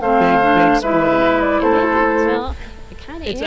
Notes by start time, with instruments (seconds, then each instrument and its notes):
0.00 bassoon A3, clarinet C4, oboe C5, flute F5
0.42 clarinet D4
0.81 bassoon G#3, clarinet E4, oboe B4, flute E5
1.41 flute D5
1.60 bassoon A3, oboe A4, flute C5